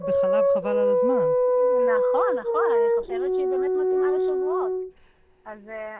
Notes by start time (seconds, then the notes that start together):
0.00 C#5
0.62 B4
2.44 A#4
3.08 F#4